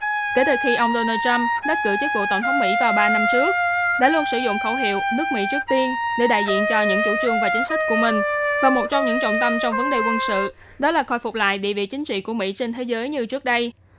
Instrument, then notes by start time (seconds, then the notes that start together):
trumpet
0.00 G#5
0.79 A#5
1.62 G#5
2.42 F5
4.01 G5
5.67 A#5
6.47 D#5
7.25 F5
7.68 D#5
8.07 D5
8.91 D#5
9.71 C5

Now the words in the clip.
Kể từ khi ông Donald Trump đắc cử chức vụ tổng thống Mỹ vào 3 năm trước, đã luôn sử dụng khẩu hiệu nước Mỹ trước tiên để đại diện cho những chủ trương và chính sách của mình. Và một trong những trọng tâm trong vấn đề quân sự đó là khôi phục lại địa vị chính trị của Mỹ trên thế giới như trước đây.